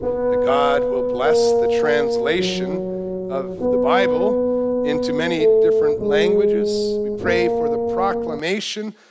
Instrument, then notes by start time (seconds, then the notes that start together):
tuba
0.02 B3
1.22 A#3
2.37 F#3
3.60 B3
5.37 A3
5.99 G#3
7.22 A#3